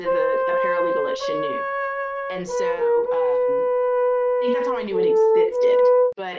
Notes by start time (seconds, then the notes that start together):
0.04 C5
1.19 C#5
2.47 B4
2.77 A#4
3.04 B4
4.91 A4
5.51 B4